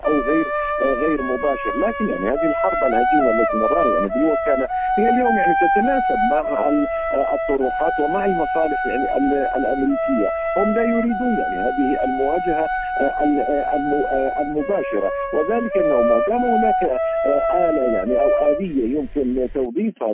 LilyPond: \new Staff \with { instrumentName = "flute" } { \time 4/4 \tempo 4 = 103 d''2 cis''2 | e''4 fis''8 e''8 d''4 e''4 | fis''4 g''4 fis''4 e''4~ | e''4 fis''2.~ |
fis''4 e''2 fis''4~ | fis''1~ | fis''4 cis''2 d''4 | fis''4 e''2 d''4 | }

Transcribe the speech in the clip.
أو غير غير مباشر، لكن يعني هذه الحرب الهجينه التي نراها يعني بالوكالة هي اليوم يعني تتناسب مع الطروحات ومع المصالح يعني الأمريكية، هم لا يريدون يعني هذه المواجهة المباشرة. وذلك أنه ما دام هناك آلة يعني أو آلية يمكن توظيفها